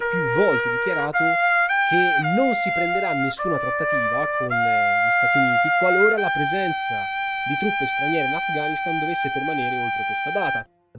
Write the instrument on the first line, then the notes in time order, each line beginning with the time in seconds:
trumpet
0.00 A#4
1.13 F5
1.68 G5
2.23 F5
3.37 D5
4.49 F5
6.17 G5